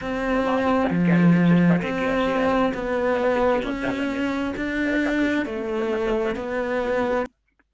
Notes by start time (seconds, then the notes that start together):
0.01 C4
0.90 F3
1.82 C4
2.74 B3
3.62 C#4
4.56 D4
5.45 A3
6.35 B3